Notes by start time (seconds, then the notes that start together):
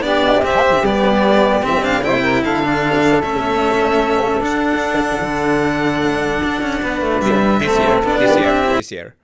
0.00 B3 D4 G4 D5
0.42 C4 E5
0.82 G3 B3 D5
1.62 C4 E5
1.82 D4 F5
2.03 C3 E4 C5 G5
2.22 A#4
2.44 D3 A4 F5
2.63 D4
3.22 A3 C#4 E5
4.40 D4 F#5
5.21 D3
6.43 D4
6.61 C#4
6.82 B3 B4
7.01 A3
7.20 G3 E5
7.63 A3 C4 A4
8.02 B3 D4 D5
8.19 G4
8.42 C4 E5
8.64 E4